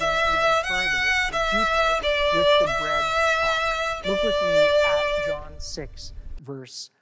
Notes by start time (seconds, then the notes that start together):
0.00 E5
0.63 F#5
1.32 E5
2.03 D5
2.66 E5
4.04 D5